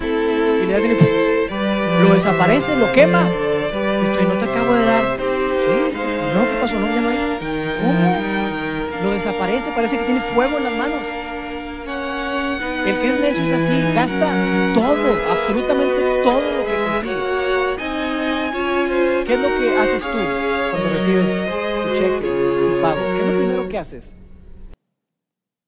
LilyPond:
<<
  \new Staff \with { instrumentName = "violin" } { \time 4/4 \tempo 4 = 81 a'4 c''4 d''4 e''8 f''8 | d''2 e''4 c''4 | f''2 g''2 | f''1 |
fis''2 gis''4 fis''4 | e''4 dis''4. e''8 fis''4 | gis''2 fis''4 f''4 | dis''2 cis''2 | }
  \new Staff \with { instrumentName = "violin" } { \time 4/4 e'4 a'4 b'4 c''4~ | c''4 b'4 c''4 g'4 | c''4 ais'2.~ | ais'1 |
cis''4 b'2 ais'4 | b'2. cis''4 | dis''4 cis''8 c''8 ais'8 c''8 cis''4~ | cis''4 c''4 gis'4 ais'4 | }
  \new Staff \with { instrumentName = "viola" } { \time 4/4 c'4 e'4 g'2 | a'4 g'2 dis'4~ | dis'4 d'4 dis'2 | d'1 |
cis'4 dis'4 e'8 dis'8 cis'4 | gis'4 fis'4 gis'4 fis'4 | dis'4 f'4 fis'4 gis'4 | ais'4 gis'8 fis'8 f'4 fis'4 | }
  \new Staff \with { instrumentName = "cello" } { \time 4/4 a2 g8 f8 e8 c8 | f8 d8 g4 c4 c'8 ais8 | gis8 a8 ais4 dis8 f8 g8 dis8 | ais1~ |
ais4 b4 e4 fis4 | gis8 ais8 b4 ais8 gis8 ais4 | c'4 cis'4 dis'4 cis'4 | fis4 gis4 cis4 fis4 | }
>>